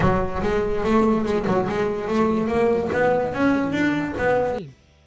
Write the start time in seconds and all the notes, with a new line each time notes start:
0.00 F#3
0.42 G#3
0.84 A3
1.25 G#3
1.47 F#3
1.68 G#3
2.08 A3
2.47 A#3
2.92 B3
3.33 C#4
3.72 D4
4.17 B3